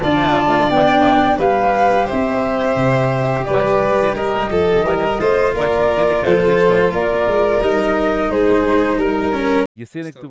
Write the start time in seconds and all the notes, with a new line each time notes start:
0.00 D4 F4 D5 A5
0.69 B3 D4 G5
1.38 G3 G4 B4 F5
2.05 C5 E5
2.12 C4
2.75 C3
3.45 G3 B4 D5
4.15 A#4 D#5
4.50 F3 A4
4.84 G3 A#4
5.18 A3 F4 C5
5.53 A#3 A#4 D5
6.23 F3 A4 C5
6.93 A#3 A#4 D5
7.27 G#3
7.61 G3 D#4 D#5
8.29 G#3 G#4 C5
8.97 G3 A#4
9.32 C#4